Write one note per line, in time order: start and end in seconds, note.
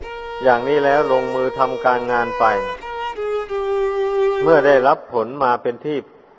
0.02 2.07 A#4
2.07 2.77 B4
2.81 3.15 A#4
3.15 3.48 G#4
3.48 4.85 G4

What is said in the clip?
อย่างนี้แล้วลงมือทำการงานไปเมื่อได้รับผลมาเป็นที่